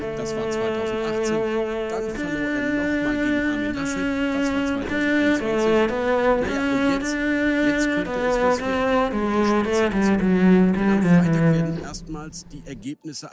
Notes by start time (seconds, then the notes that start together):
0.00 A3
2.16 D4
3.75 C#4
4.89 D4
5.39 A3
5.89 B3
6.47 C#4
7.01 D4
8.05 B3
8.59 C4
9.11 G#3
9.65 A3
9.92 G3
10.20 F#3
10.76 G3
11.02 F3
11.23 E3